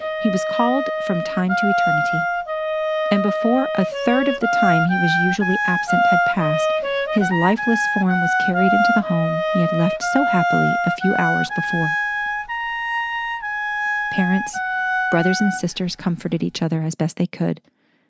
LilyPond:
\new Staff \with { instrumentName = "clarinet" } { \time 4/4 \tempo 4 = 123 dis''2. f''4~ | f''4 dis''2. | cis''4 f''4 g''4 gis''4 | f''4 dis''4 cis''8 dis''16 fis''16 ais''8 gis''8~ |
gis''8 fis''4 f''4 dis''4.~ | dis''8 f''2 fis''4 gis''8~ | gis''4. ais''2 gis''8~ | gis''4.~ gis''16 fis''2~ fis''16 | }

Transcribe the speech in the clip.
he was called from time to eternity. And before a third of the time he was usually absent had passed, his lifeless form was carried into the home he had left so happily a few hours before. Parents, brothers, and sisters comforted each other as best they could.